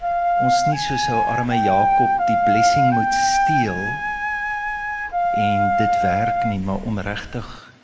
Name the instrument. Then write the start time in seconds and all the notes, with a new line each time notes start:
flute
0.00 F5
0.72 G#5
1.49 G5
2.18 F5
2.91 G5
3.64 G#5
5.11 F5